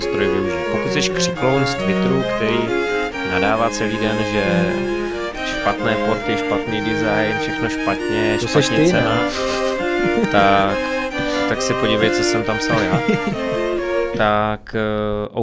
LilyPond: <<
  \new Staff \with { instrumentName = "violin" } { \time 4/4 \tempo 4 = 135 cis''2. f''4 | dis''2 f''4 g''4 | gis''1 | g''4 f''2 g''4~ |
g''4. gis''8 ais''4 gis''4 | g''8 f''8 dis''4 f''4 g''4 | gis''4 g''8 f''8 dis''4 f''4 | g''4 f''4 dis''4 cis''4 | }
  \new Staff \with { instrumentName = "violin" } { \time 4/4 gis'4 ais'4. c''8 cis''4~ | cis''4 c''8 ais'8 gis'4 ais'4 | c''2.~ c''8 d''8 | dis''8 d''8 c''4 ais'2~ |
ais'2. c''4 | d''4 c''4. ais'4. | c''4 d''4 c''4. ais'8~ | ais'2 c''4 ais'4 | }
  \new Staff \with { instrumentName = "viola" } { \time 4/4 f'2 fis'4 gis'4 | ais'4 gis'8 fis'8 f'8 dis'8 cis'4 | dis'2 f'2 | dis'2 d'4 dis'4~ |
dis'2 f'4 dis'4 | d'4 g'4 f'4 dis'4~ | dis'4 d'4 g'4 f'4 | dis'4. d'8 c'8 f'4. | }
  \new Staff \with { instrumentName = "cello" } { \time 4/4 cis'8 b8 ais8 gis8 fis8 f8 dis8 cis8 | fis4 gis4 cis'8 c'8 ais4 | gis2 f8 g8 gis8 ais8 | c'8 ais8 gis4 ais4 dis4~ |
dis4 dis'4 d'4 c'4 | b4 c'4 d'4 dis'8 d'8 | c'4 b4 c'4 d'4 | dis'4 ais4 a4 ais4 | }
>>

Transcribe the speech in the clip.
stroj využije. Pokud jsi křikloun z Twitteru, který nadává celý den, že špatné porty, špatný design, všechno špatně, To špatně ty, ne? cena, tak, tak se podívej, co jsem tam psal já. Tak uh,